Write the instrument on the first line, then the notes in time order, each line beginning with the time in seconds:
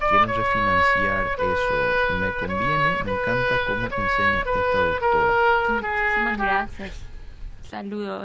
oboe
0.00 D5
0.27 C#5
1.37 B4
2.48 C#5
3.06 B4
3.90 C#5
4.45 B4
5.01 A#4
5.82 G#4
6.38 G4